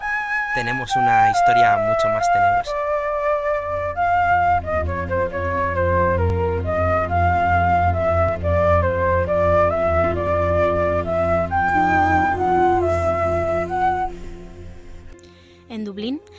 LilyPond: \new Staff \with { instrumentName = "flute" } { \time 4/4 \tempo 4 = 136 gis''2 g''4 f''4 | e''4 f''4 d''2~ | d''4 f''4. dis''8 cis''8 c''8 | cis''4 c''4 ais'4 dis''4 |
f''2 e''4 d''4 | c''4 d''4 e''4 d''4~ | d''4 e''4 g''2 | fis''4 e''2 fis''4 | }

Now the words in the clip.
tenemos una historia mucho más tenebrosa. En Dublín